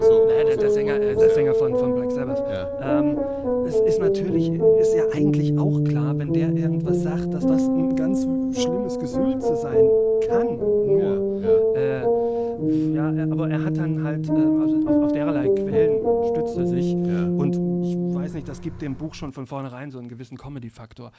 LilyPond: \new Staff \with { instrumentName = "tuba" } { \time 4/4 \tempo 4 = 105 a4 gis4 a4 b4 | cis'4 d'8 cis'8 b8 a8 g8 e8 | a4 d2 e4 | f4 c'2 b4 |
c'8 ais8 a4 ais8 gis8 g4 | a4 ais4 dis2~ | dis4 dis'4 d'4 g8 a8 | ais4 f2. | }